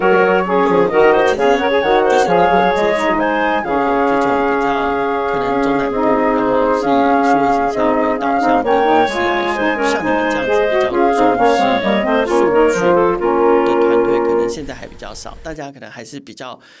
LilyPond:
<<
  \new Staff \with { instrumentName = "flute" } { \time 4/4 \tempo 4 = 132 cis''2 dis''4 f''8 fis''16 gis''16 | fis''4 f''4 dis''4 gis''4 | f''1~ | f''4 dis''4 c''4 f''4~ |
f''4 dis''4 f''4 g''4 | gis''2. dis''4 | f''2 dis''4 cis''4 | c''4 ais'2. | }
  \new Staff \with { instrumentName = "clarinet" } { \time 4/4 ais'4 gis'4 ais'8 c''8 cis''4~ | cis''8 c''8 cis''2 c''4 | gis'1~ | gis'1~ |
gis'2. cis''4~ | cis''4 c''8 ais'8 c''2 | gis'4 cis''4. c''8 f'8 ais'8~ | ais'8 a'8 f'2. | }
  \new Staff \with { instrumentName = "saxophone" } { \time 4/4 fis'4 cis'4 fis'4 gis'8 ais'16 gis'16 | fis'4 gis'4. dis'4. | cis'1~ | cis'4 dis'2 cis'4~ |
cis'4 dis'4 cis'8 dis'8 cis'8 dis'8 | f'4 dis'8 cis'8 dis'4 gis'8 fis'8 | f'8 dis'8 cis'8 c'8 ais8 c'8 cis'8 dis'8 | f'4 cis'2. | }
  \new Staff \with { instrumentName = "bassoon" } { \time 4/4 fis4. f8 dis4 cis4 | dis4 f8 fis8 gis2 | cis1 | cis'4 c'2 cis'4~ |
cis'4 c'4 cis'8 c'8 ais4 | gis1 | cis'8 c'8 ais8 gis8 g8 a8 ais4 | f4 ais2. | }
>>